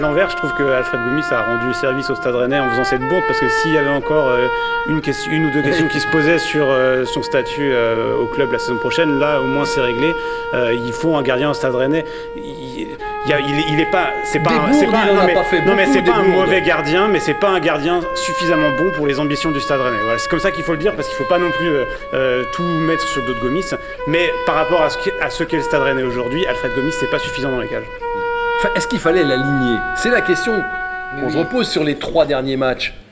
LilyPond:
\new Staff \with { instrumentName = "oboe" } { \time 4/4 \tempo 4 = 60 f'2~ f'8 g'8 a'4 | ais'4 gis'2 ais'4~ | ais'1~ | ais'4 gis'2.~ |
gis'2 c''4 cis''4~ | cis''4 c''4 cis''2 | b'4. ais'8 b'2 | ais'4 fis'2. | }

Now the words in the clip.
l'envers. Je trouve que Alfred Gomis a rendu service au Stade Rennais en faisant cette bourde parce que s'il y avait encore euh, une, question, une ou deux questions qui se posaient sur son statut au club la saison prochaine, là au moins c'est réglé. il faut un gardien au Stade Rennais. Il, il, est pas, c'est pas, c'est pas, non, mais c'est pas un mauvais gardien, mais c'est pas un gardien suffisamment bon pour les ambitions du Stade Rennais. Voilà, c'est comme ça qu'il faut le dire parce qu'il ne faut pas non plus euh, euh, tout mettre sur le dos de Gomis. Mais par rapport à ce qu'est le Stade Rennais aujourd'hui, Alfred Gomis, c'est pas suffisant dans les cages. Est-ce qu'il fallait l'aligner? C'est la question qu'on se repose sur les trois derniers matchs.